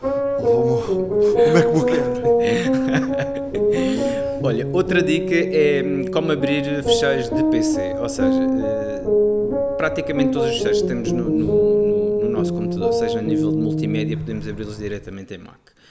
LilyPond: \new Staff \with { instrumentName = "tuba" } { \time 4/4 \tempo 4 = 136 cis'4 ais4 fis8 gis8 ais4 | b4 ais4 c'4 cis'4 | gis8 c'8 cis'4 cis4 fis4~ | fis2~ fis8 cis'4 ais8~ |
ais8 dis'4 cis'4 c'4 cis'8~ | cis'8 gis4 cis'4. c'8 ais8 | gis8 fis8 f8 dis8 gis2 | f4 ais4 dis2 | }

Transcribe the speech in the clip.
levou-me o MacBook Air. Olha, outra dica é hum, como abrir fecheiros de PC. Ou seja, uh, praticamente todos os fecheiros que temos no, no, no, no, nosso computador, seja a nível de multimédia, podemos abri-los diretamente em Mac.